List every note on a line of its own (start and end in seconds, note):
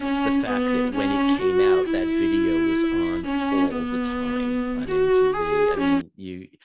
0.00 0.44 C#4
0.46 0.92 B3
0.92 1.38 C#4
1.38 1.85 F#4
1.86 3.23 E4
3.23 3.70 C#4
3.70 4.85 B3
4.88 5.33 F#4
5.33 5.77 G#4
5.77 6.00 C#4